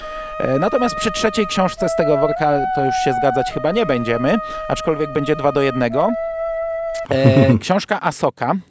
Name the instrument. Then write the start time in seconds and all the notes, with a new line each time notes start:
flute
0.00 D#5
1.76 E5
2.35 F#5
3.50 D#5
5.89 E5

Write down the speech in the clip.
E, Natomiast przy trzeciej książce z tego worka to już się zgadzać chyba nie będziemy, aczkolwiek będzie dwa do jednego. E, książka Asoka,